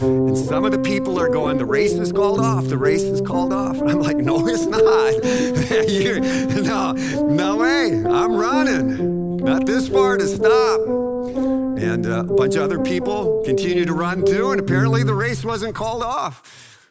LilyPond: \new Staff \with { instrumentName = "tuba" } { \time 4/4 \tempo 4 = 127 c4 c'4. b8 c'8 gis8 | f8 g8 c4 g4 c'4 | d'4 e'4 a4 b4 | a8 g8 c'2 d'4 |
e'4 f'4 c'4 f4 | c'4 g4 a4 b4 | c'4 f4 g4 c'8 b8 | a8 g8 f4 g4 c4 | }